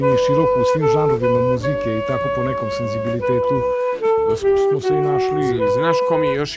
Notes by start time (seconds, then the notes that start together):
0.00 B4
0.79 A4
1.19 B4
1.60 C#5
3.19 B4
3.99 A4
4.39 G4
4.80 F#4
5.57 B4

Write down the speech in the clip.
i široko u svim žanrovima muzike i tako po nekom senzibilitetu smo se i našli. Znaš ko mi je još